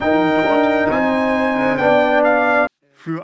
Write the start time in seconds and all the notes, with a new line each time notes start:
0.00 D#4 A#4 G5
0.44 D4
0.90 C4 C5 G#5
1.77 B3 D4 D5 G5
2.24 F5